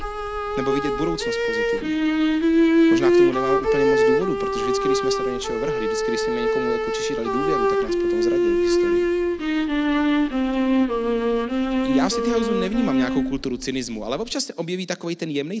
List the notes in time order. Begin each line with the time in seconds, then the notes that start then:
0.00 G#4
1.20 A#4
1.81 D#4
2.41 E4
3.00 F4
3.33 G4
3.64 A4
4.20 G4
5.43 A4
7.24 G4
7.87 F4
9.39 D#4
9.68 D4
10.30 C4
10.88 A#3
11.47 C4
12.10 A#3
12.72 C4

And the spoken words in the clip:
nebo vidět budoucnost pozitivně. Možná k tomu nemáme úplně moc důvodu, protože vždycky, když jsme se do něčeho vrhli, vždycky, když jsme někomu jako Češi dali důvěru, tak nás potom zradil v historii já v City Houseu nevnímám nějakou kulturu cynismu, ale občas se objeví takový ten jemný